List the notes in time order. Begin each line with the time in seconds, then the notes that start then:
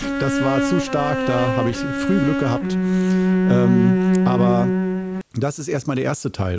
0.00 C#4
0.85 C4
1.74 C#4
2.61 F#3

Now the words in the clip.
Das war zu stark, da habe ich früh Glück gehabt. Ähm, aber das ist erstmal der erste Teil.